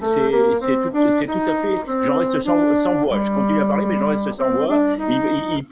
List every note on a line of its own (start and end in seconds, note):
0.00 0.30 A3
0.30 0.60 A#3
0.60 0.91 C4
0.92 1.23 D4
1.26 1.86 D#4
1.86 2.44 C4
2.44 3.07 D4
3.10 4.35 G3
4.37 4.68 C4
4.68 4.97 D4
4.97 5.60 D#4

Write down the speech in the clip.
c'est c'est tout c'est tout à fait. J'en reste sans, sans voix. Je continue à parler, mais j'en reste sans voix. Il, il,